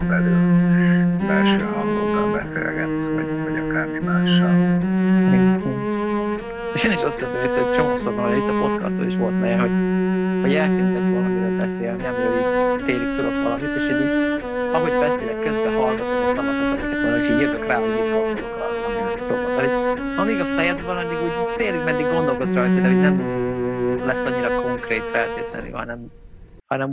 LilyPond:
\new Staff \with { instrumentName = "cello" } { \time 4/4 \tempo 4 = 75 f4. g8 gis4 dis4~ | dis4 f4 fis4 gis4 | ais4 b4 gis4 fis4~ | fis2. b4 |
cis'4 d'4 b4 a4 | b8 cis'8 d'4 a4 ais4 | b4 cis'4 ais4 b4 | fis4 b,4 b4 ais4 | }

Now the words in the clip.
belül belső hangoddal beszélgetsz, vagy, vagy akármi mással. Igen, igen. És én is azt veszem észre, hogy csomószor van, hogy itt a podcaston is volt melyen, hogy, hogy elkezdek valamiről beszélni, amiről így félig tudok valamit, és így, így ahogy beszélek, közben hallgatom a szavakat, amiket mondok, és így jövök rá, hogy mit gondolok arról, amiről mm. szó van. Mert hogy amíg a fejed van, addig úgy félig meddig gondolkodsz rajta, de hogy nem lesz annyira konkrét feltétlenül, hanem, hanem